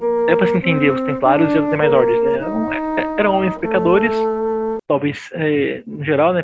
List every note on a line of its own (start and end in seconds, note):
0.00 0.60 A#3
0.61 1.21 C4
1.23 1.79 D4
1.79 2.38 A#3
2.38 3.58 D#4
3.62 4.79 A3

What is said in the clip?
é para se entender os templários e as demais ordens, né? Eram, é, eram homens pecadores, talvez, é, no geral, né?